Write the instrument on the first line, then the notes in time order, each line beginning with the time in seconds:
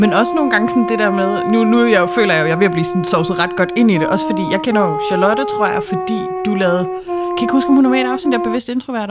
saxophone
0.00 F4
3.90 D#4
4.68 G#4
5.84 F#4
7.03 F4
7.80 F#4
8.19 F4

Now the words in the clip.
Men også nogle gange sådan det der med, nu, nu jeg jo, føler jeg jo, jeg er ved at blive sådan sovset ret godt ind i det, også fordi, jeg kender jo Charlotte, tror jeg, fordi du lavede, kan I ikke huske, om hun er med i et afsnit, der er bevidst introvert